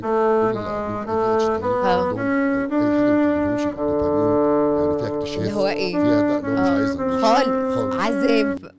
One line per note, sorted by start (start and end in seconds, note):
0.02 0.54 A3
0.54 1.05 G#3
1.05 1.59 A3
1.61 2.14 B3
2.15 2.69 C#4
2.69 3.75 D4
3.75 5.90 D3
5.91 6.41 D4
6.41 6.95 C#4
6.97 8.02 C4
8.02 8.56 C#4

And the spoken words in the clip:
كل اللي عندهم اي دي اتش دي. عندهم لو أي حاجة ما بتديلهمش دوبامين يعني فيها اكتشاف اللي هو إيه؟ فيها ده اللي هو مش آه، عايزها مش خالص, خالص. عذاب.